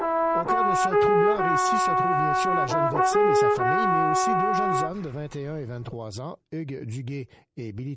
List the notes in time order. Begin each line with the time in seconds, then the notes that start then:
0.00 E4
0.47 F#4
0.91 G#4
1.37 F#4
2.70 E4
2.97 F#4
3.12 G#4
3.58 F#4